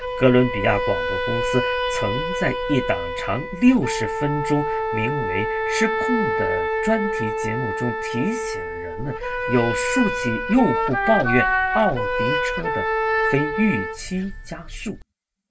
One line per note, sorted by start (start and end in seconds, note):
0.00 3.75 B4
3.81 9.20 A4
9.20 10.56 B4
10.56 10.90 A4
10.92 11.23 G4
11.23 11.92 F#4
11.95 12.63 B4
12.63 14.00 A4